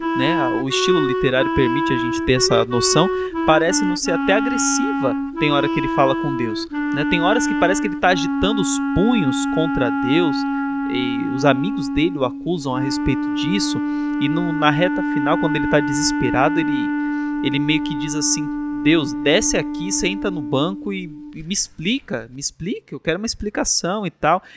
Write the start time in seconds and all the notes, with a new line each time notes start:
0.00 E4
0.66 F#4
1.35 E4
2.32 F#4
2.48 G4
2.67 F#4
3.30 E4
3.65 D4
4.02 C#4
5.32 E4
6.70 D4
8.01 C#4
12.68 D4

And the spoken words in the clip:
né, o estilo literário permite a gente ter essa noção, parece-nos ser até agressiva. Tem hora que ele fala com Deus, né? Tem horas que parece que ele está agitando os punhos contra Deus, e os amigos dele o acusam a respeito disso, e no, na reta final, quando ele está desesperado, ele, ele meio que diz assim: Deus, desce aqui, senta no banco e, e me explica, me explica, eu quero uma explicação e tal.